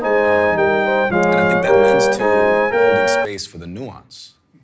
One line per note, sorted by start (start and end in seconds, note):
0.00 0.54 G#3
0.00 1.08 D#4
0.00 0.55 C5
0.00 0.57 G#5
0.54 1.08 G3
0.54 0.84 A#4
0.54 1.11 G5
0.84 1.10 C5
1.09 1.63 F3
1.09 1.65 G#3
1.09 2.18 C#5
1.09 1.63 F5
1.63 2.17 G3
1.63 2.19 A#3
1.63 2.17 G5
2.17 2.71 G#3
2.17 2.70 D#4
2.17 2.72 C5
2.17 2.72 G#5
2.70 3.25 A#3
2.70 3.24 A#4
2.70 3.25 C#5
2.70 3.25 G5